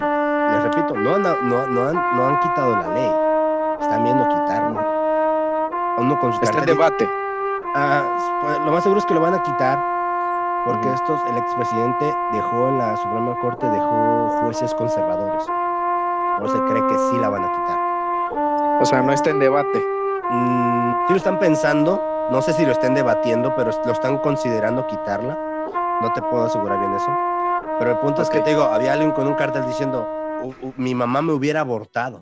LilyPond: \new Staff \with { instrumentName = "trombone" } { \time 4/4 \tempo 4 = 63 d'4 g'4 f'4 dis'4 | d'4 dis'4 f'4 g'4 | f'1~ | f'2~ f'16 d'4 dis'8.~ |
dis'16 f'4 c'4 f'4 d'8.~ | d'16 g'4 f'4 dis'4.~ dis'16~ | dis'2. f'8 dis'8 | f'4 dis'2. | }